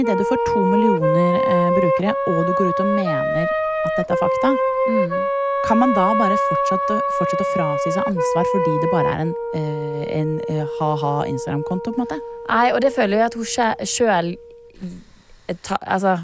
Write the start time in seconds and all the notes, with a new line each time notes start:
0.00 A#4
0.99 C5
2.03 C#5
3.03 D#5
4.08 C5
5.08 C#5
8.14 B4
9.15 A#4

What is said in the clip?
idet du får to millioner eh, brukere, og du går ut og mener at dette er fakta, Mm. kan man da bare fortsette, fortsette å frasi seg ansvar fordi det bare er en, eh, en eh, ha-ha Instagram-konto? på en måte? Nei, og det føler jeg at hun sjøl Altså,